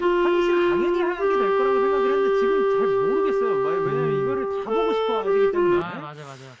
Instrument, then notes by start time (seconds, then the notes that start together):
clarinet
0.00 F4
1.18 G4
4.67 A4
5.24 G4
5.52 F4